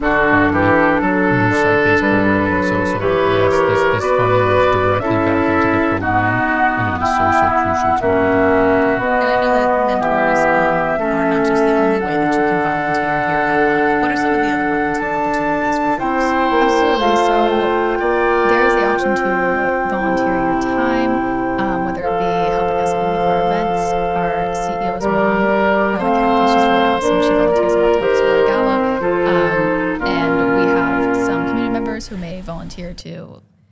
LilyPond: <<
  \new Staff \with { instrumentName = "flute" } { \time 4/4 \tempo 4 = 60 a'2 b'4 cis''4 | d''4 e''4 fis''4 g''8 fis''8 | e''4 dis''4 e''2 | fis''2. a''4 |
g''4 f''8 g''2~ g''8~ | g''2 f''2~ | f''4 d''4 f''4 d''4 | c''2 ais'2 | }
  \new Staff \with { instrumentName = "oboe" } { \time 4/4 fis'8 g'8 a'2 b'8 ais'8 | b'4 a'4 fis'4 e'4 | fis'2 g'4 a'4~ | a'1 |
c''2 d''4 c''4~ | c''1~ | c''4 ais'4 c''4. ais'8~ | ais'4 a'4 f'2 | }
  \new Staff \with { instrumentName = "clarinet" } { \time 4/4 d'2. g'4 | fis'4 e'4 b2 | cis'4 b2 cis'4 | d'1 |
e'4 f'2. | e'2 a'2~ | a'4 g'4 c'4 d'8 f'8 | g'8 c'8 f'8 dis'8 cis'2 | }
  \new Staff \with { instrumentName = "bassoon" } { \time 4/4 d8 e8 fis8 d8 g8 fis8 e4 | b4 cis'4 dis'4 e'4 | ais4 b4 e4 a4 | d2. d'4 |
c'8 ais8 a4 ais4 c'4 | c2 f2~ | f4 g4 a4 ais4 | dis4 f4 ais,2 | }
>>